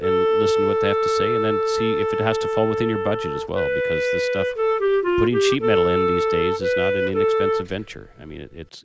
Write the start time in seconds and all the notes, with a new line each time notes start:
0.00 A4
3.54 B4
4.56 A4
4.80 G4
5.02 F4
5.31 G4
5.59 A4
6.60 B4
7.12 A4